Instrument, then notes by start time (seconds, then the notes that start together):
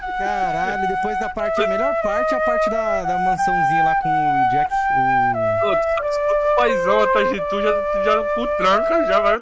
flute
0.00 F#5
1.37 E5
2.02 D#5
2.67 E5
3.02 F#5
3.37 G5
4.01 F#5
4.69 G5
5.33 E5
6.01 D5
6.67 C5
7.36 D5
8.70 E5